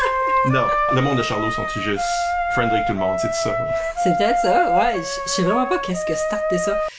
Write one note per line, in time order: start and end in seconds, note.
0.01 0.49 C5
0.49 0.96 D5
0.96 1.94 D#5
1.95 2.93 F5
2.95 3.93 E5
3.94 4.93 F5
4.93 5.91 C#5
5.92 6.89 D#5